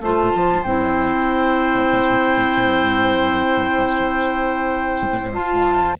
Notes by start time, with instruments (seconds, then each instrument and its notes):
0.00 bassoon A3, clarinet F4, oboe C5, flute A5
0.35 bassoon F3
0.63 bassoon C4, clarinet E4, flute G5
5.33 clarinet F4, bassoon F4, flute A5